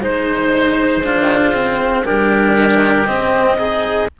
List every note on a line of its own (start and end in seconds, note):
0.00 2.03 G#3
0.00 1.03 D#4
0.00 2.05 C5
0.00 1.04 C5
1.03 1.53 D4
1.03 2.05 F4
1.53 2.04 C4
2.04 3.05 G3
2.04 3.06 D4
2.04 3.57 G4
2.04 3.06 A#4
3.05 4.07 C4
3.05 3.58 C4
3.05 4.08 D#5
3.57 4.08 D#4
3.57 4.08 G#4